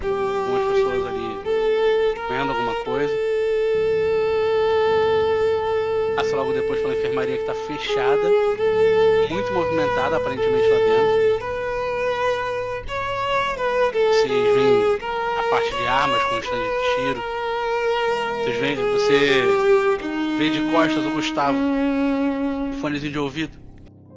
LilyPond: \new Staff \with { instrumentName = "violin" } { \time 4/4 \tempo 4 = 84 g'2 a'4 ais'4 | a'1~ | a'2. gis'4 | a'4 b'4. a'4. |
b'2 cis''4 b'8 a'8 | gis'4 ais'4 cis''4 b'4 | ais'2~ ais'16 gis'8. g'4 | dis'2 cis'2 | }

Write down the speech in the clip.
algumas pessoas ali comendo alguma coisa. Passa logo depois pela enfermaria que tá fechada. Muito movimentada aparentemente lá dentro. Vocês veem a parte de armas com stand de tiro. Vocês veem, você vê de costas o Gustavo. Fonezinho de ouvido.